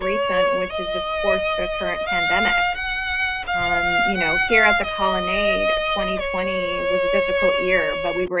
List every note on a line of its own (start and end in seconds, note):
0.01 0.70 C#5
0.70 2.06 D#5
2.06 2.75 F5
2.75 3.44 F#5
3.47 4.14 F5
4.14 4.49 F#5
4.49 4.82 F5
4.82 6.18 D#5
6.18 8.25 C#5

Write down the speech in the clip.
recent, which is, of course, the current pandemic. Um, you know, here at the Colonnade, 2020 was a difficult year, but we were